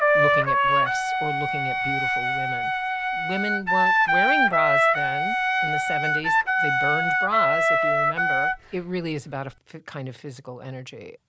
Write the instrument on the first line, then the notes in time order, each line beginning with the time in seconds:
trumpet
0.00 D5
0.45 C#5
0.85 F#5
3.66 A5
4.07 G5
4.51 E5
4.94 F#5
6.23 A5
6.46 F#5
7.31 E5
8.15 F#5